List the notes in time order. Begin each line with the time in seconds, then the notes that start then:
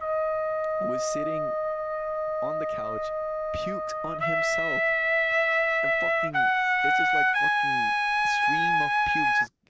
0.00 D#5
4.20 E5
6.33 F#5
7.34 G#5